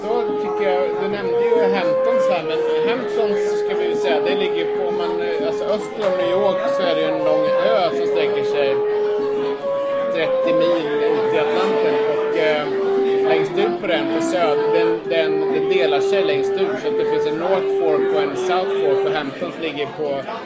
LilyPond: \new Staff \with { instrumentName = "horn" } { \time 4/4 \tempo 4 = 100 gis'2 ais'4 c''4 | ais'4 gis'2.~ | gis'2 cis''2 | c''4 gis'2. |
cis''4 c''4 a'2~ | a'4 g'4. f'8 e'4 | a'4 g'2. | a'4 g'4. fis'8 g'4 | }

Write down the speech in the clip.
då tycker jag, du nämnde ju Hamptons här, men Hamptons ska vi ju säga, det ligger på, om man, eh, alltså öster om New York så är det ju en lång ö som sträcker sig 30 mil ut i Atlanten. Och eh, längst ut på den, på söd, den, den, den delar sig längst ut så att det finns en North Fork och en South Fork och Hamptons ligger på,